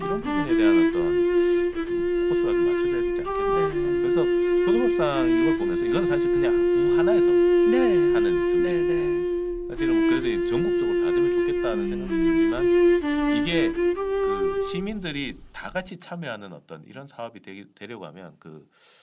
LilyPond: \new Staff \with { instrumentName = "viola" } { \time 4/4 \tempo 4 = 129 g'8 d'8 e'4 f'4.~ f'16 e'16 | f'2. g'4 | f'2. e'4 | f'1~ |
f'1~ | f'4 e'4 f'2~ | f'2 e'4 f'4 | d'4 e'8 f'8 g'2 | }